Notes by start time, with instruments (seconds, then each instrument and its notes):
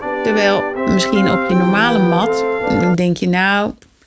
0.00 tuba B3, trombone D4, horn G4, trumpet D5
0.74 tuba C4, trombone C4, trumpet E5
1.14 trumpet F5
1.50 tuba E3, trumpet G5
1.85 trombone B3
2.21 tuba A3, trombone C4, horn A4, trumpet F5
2.60 tuba B3, trombone D4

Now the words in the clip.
Terwijl misschien op je normale mat, dan denk je nou,